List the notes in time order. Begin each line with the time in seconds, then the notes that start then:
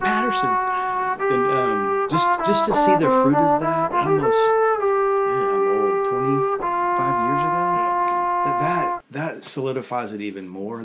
0.00 F#4
1.19 G4
2.12 F4
2.38 E4
2.73 D4
3.01 C4
3.31 D4
3.60 E4
3.91 F4
4.05 G4
4.21 A4
4.79 G4
6.61 F4